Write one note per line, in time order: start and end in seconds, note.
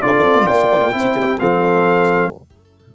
0.00 0.22 D4
0.00 0.91 F4
0.00 0.46 A4
0.00 0.46 D5
0.22 0.45 C4
0.46 0.93 A#3
0.46 0.92 D5
0.46 1.38 G5
0.91 1.40 C4
0.91 1.38 E4
0.91 1.15 C5
1.15 1.38 G4
1.39 2.30 F3
1.39 2.30 C4
1.39 2.30 A4
1.39 2.30 F5